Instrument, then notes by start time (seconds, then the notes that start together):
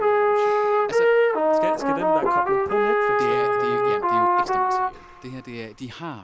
trombone
0.00 G#4
0.91 A#4
1.34 D#4
1.80 C#4
2.00 D#4
2.25 F4
2.46 G4
2.69 G#4
4.02 F4
4.47 F#4